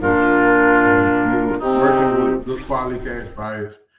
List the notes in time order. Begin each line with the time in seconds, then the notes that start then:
0.00 A#2 D4 F4 A#4
1.58 C3 C4 D#4 G4